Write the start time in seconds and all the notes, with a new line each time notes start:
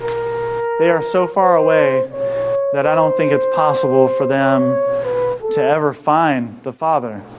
0.00 A#4
1.40 C5
2.10 C#5
2.80 C5
4.37 C#5
5.03 B4
5.40 A4